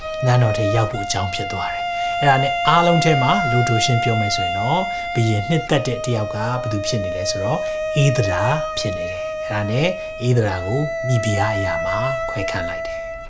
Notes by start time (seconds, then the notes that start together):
0.00 D#5
0.93 F5
5.71 D#5
10.47 E5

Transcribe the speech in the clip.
နန်းတော်ထဲရောက်ဖို့အကြောင်းဖြစ်သွားတယ်အဲ့ဒါနဲ့အားလုံးထဲမှာလူတို့ရှင်းပြောမယ်ဆိုရင်တော့ဘယင်နှစ်သက်တဲ့တယောက်ကဘယ်သူဖြစ်နေလဲဆိုတော့အေးဒရာဖြစ်နေတယ်အဲ့ဒါနဲ့အေးဒရာကိုမိဖုရားအရာမှာခွဲခန့်လိုက်တယ်